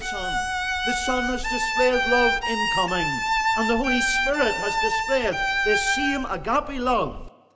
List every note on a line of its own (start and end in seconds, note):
0.00 1.43 F#5
1.43 1.91 A5
1.92 2.40 G5
2.41 2.87 A#5
2.87 3.83 A5
3.83 4.31 G5
4.33 5.30 A5
5.32 6.29 G5